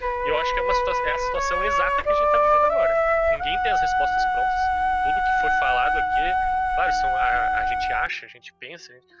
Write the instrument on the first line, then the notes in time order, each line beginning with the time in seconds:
flute
0.01 B4
1.34 C#5
2.05 D5
2.69 E5
3.38 F#5